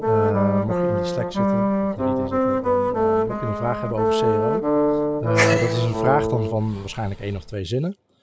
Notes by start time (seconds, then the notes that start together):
0.00 A3
0.32 G3
0.67 F3
1.33 G3
1.96 C3
2.29 C4
2.62 B3
2.93 A3
3.28 G#3
3.95 A3
4.60 D3
5.23 E3
5.90 A2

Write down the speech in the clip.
mocht je in die Slack zitten, of er niet in zitten, dan mocht je een vraag hebben over CRO. Uh, dat is een vraag dan van waarschijnlijk één of twee zinnen.